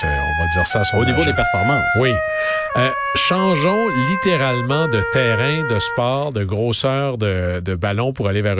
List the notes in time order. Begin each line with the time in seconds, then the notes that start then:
0.00 G#5
0.69 F#5
1.35 F5
2.02 D#5
2.69 C#5
3.36 C5
4.70 A#4